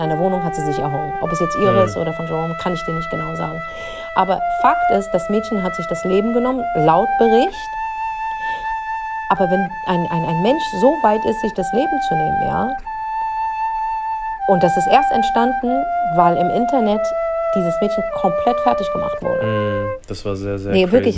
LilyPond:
\new Staff \with { instrumentName = "flute" } { \time 4/4 \tempo 4 = 96 g'2 d''4 e''4~ | e''2. f''4 | e''2~ e''8 f''8 g''4 | a''2. g''8 a''8~ |
a''2~ a''8 g''4.~ | g''8 a''2~ a''8 g''4~ | g''4 f''2 e''4~ | e''4 d''4.~ d''16 c''4~ c''16 | }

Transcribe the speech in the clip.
einer Wohnung hat sie sich erhangen. Ob es jetzt ihre ist mhm. oder von Jerome, kann ich dir nicht genau sagen. Aber Fakt ist, das Mädchen hat sich das Leben genommen, laut Bericht. Aber wenn ein, ein, ein Mensch so weit ist, sich das Leben zu nehmen, ja, und das ist erst entstanden, weil im Internet dieses Mädchen komplett fertig gemacht wurde. Mm, das war sehr, sehr Nee, crazy.